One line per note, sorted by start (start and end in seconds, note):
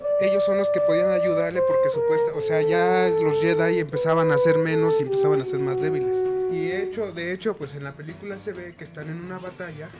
0.00 1.54 D5
1.54 1.93 C5
1.93 2.32 A#4
2.32 3.88 A4
3.92 4.68 B4
4.68 5.05 A4
5.05 5.42 G4
5.42 6.98 F#4